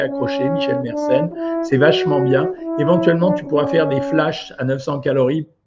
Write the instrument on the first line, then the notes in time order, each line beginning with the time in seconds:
horn
0.00 C#4
0.86 D4
1.31 E4
1.69 F#4
2.56 E4
3.20 D4
3.44 C#4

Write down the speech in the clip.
accroché, Michel Mersenne. C'est vachement bien. Éventuellement, tu pourras faire des flashs à 900 calories